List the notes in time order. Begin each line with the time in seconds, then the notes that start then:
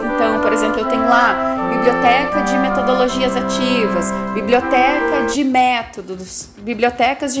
0.00 B3 D4 G4 D5
0.40 F4
0.79 C4 E4 E5
1.56 F3 A4 D5
2.30 G3 B3 G4
2.69 F4
3.06 C3 G3 E4 C5
4.58 C4 E4 G4
4.98 A#3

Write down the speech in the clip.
Então, por exemplo, eu tenho lá biblioteca de metodologias ativas, biblioteca de métodos, bibliotecas de